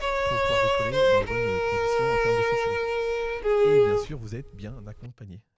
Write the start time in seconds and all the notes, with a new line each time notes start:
0.00 C#5
0.91 C5
1.26 A#4
3.41 G#4